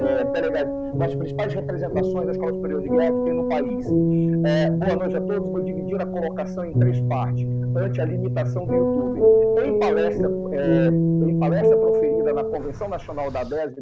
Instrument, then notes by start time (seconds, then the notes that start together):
tuba
0.00 C#4
0.92 C#3
1.93 F#3
2.88 B3
3.87 E3
4.81 F#3
6.74 B2
8.68 B3
9.19 A3
9.66 G#3
10.17 F#3
10.63 E3
11.60 A3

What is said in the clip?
é, delegadas, uma das principais representações da Escola Superior de Guerra que tem no país. É, boa noite a todos, vou dividir a colocação em três partes, ante a limitação do YouTube. Em palestra, é, em palestra proferida na Convenção Nacional da DESB